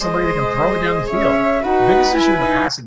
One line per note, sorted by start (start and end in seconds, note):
0.00 1.09 G#3
0.00 1.60 G#4
0.00 1.07 C5
0.00 1.08 D#5
1.07 1.64 C#4
1.07 1.61 C#5
1.07 1.63 E5
1.62 2.16 D#4
1.62 2.12 F#4
1.62 2.68 B4
1.62 2.14 F#5
2.12 2.39 E4
2.12 2.68 E4
2.12 2.68 G#5
2.43 2.68 D#4